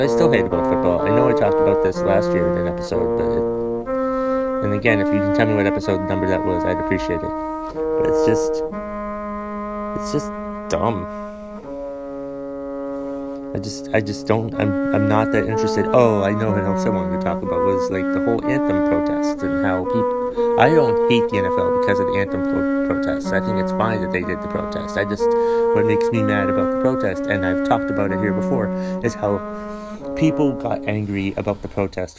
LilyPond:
\new Staff \with { instrumentName = "bassoon" } { \time 4/4 \tempo 4 = 62 ais,8 c8 d8 dis8 f4 ais,4 | c'4 d'4 dis'2 | dis4 gis2. | cis2. cis'4 |
a8 gis8 fis4 b8 cis'8 d'4 | cis'8 b8 ais4 b4 cis'4 | fis4 gis4 ais4 c'4 | cis'4 fis4 gis4 cis4 | }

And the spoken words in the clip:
I still hate about football. I know I talked about this last year in an episode, but it. And again, if you can tell me what episode number that was, I'd appreciate it. But it's just. It's just dumb. I just I just don't I'm I'm not that interested. Oh, I know what else I wanted to talk about was like the whole anthem protest and how people I don't hate the NFL because of the anthem pro- protests. I think it's fine that they did the protest. I just what makes me mad about the protest and I've talked about it here before is how people got angry about the protest